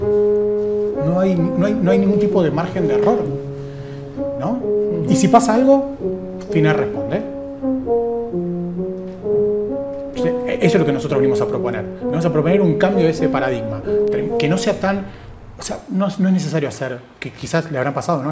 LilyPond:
\new Staff \with { instrumentName = "tuba" } { \time 4/4 \tempo 4 = 130 gis2 cis'4 c'4 | ais8 gis8 fis4 gis4 cis4~ | cis4 cis'4 gis4 c'4 | cis'4 fis4 gis4 cis'4~ |
cis'8 c'8 ais4 f4 fis4 | gis4 cis'4 b4 ais4 | gis4 fis4 b4 gis4 | ais8 c'8 cis'4 gis4 ais4 | }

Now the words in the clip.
No hay, no hay, no hay ningún tipo de margen de error. ¿no? Y si pasa algo, FINER responde. Eso es lo que nosotros venimos a proponer. Venimos a proponer un cambio de ese paradigma, que no sea tan o sea, no, es necesario hacer, que quizás le habrán pasado, ¿no?